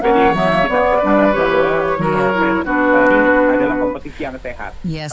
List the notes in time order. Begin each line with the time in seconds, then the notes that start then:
0.00 A#3 C#4 C#5 F#5
0.33 F#3 B3 E5
0.51 A#3
0.68 B3 D5
0.98 G3 D4 B4
1.33 E3 G4 C#5
1.98 F#3 F#4 A#4
2.33 E4
2.64 B3 D4 F#4 B4